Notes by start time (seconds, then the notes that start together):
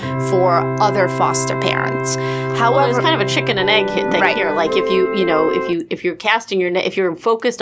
0.00 C3 E4 G4 C5
3.56 G3 D4 B4
4.63 A3 C4 C5
5.21 F#4